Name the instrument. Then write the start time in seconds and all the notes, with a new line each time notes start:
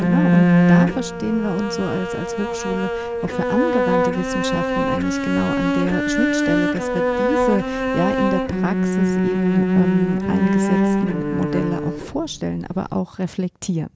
cello
0.00 F3
0.89 A#3
3.30 B3
4.13 C4
5.01 C#4
5.89 D4
6.77 B3
7.59 C4
8.51 F#3
10.21 G3
11.11 D3